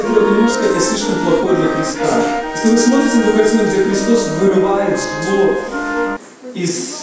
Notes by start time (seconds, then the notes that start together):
0.00 A#3 F4 A#4 C#5
0.49 C4 D#4 C5
0.73 A4
0.96 A#3 D4 A#4
1.44 C4 D#4 G4 D#5
1.92 A#3 D4 A#4 F5
2.41 D#4 G5
2.90 D#3
3.88 G3 D#5
4.73 G#3 G#4 C5
5.70 D4 F4 A#4
5.94 A#3
6.05 G#3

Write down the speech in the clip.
отрывок, вы не можете сказать, я слишком плохой для Христа. Если вы смотрите на ту картину, где Христос вырывает зло из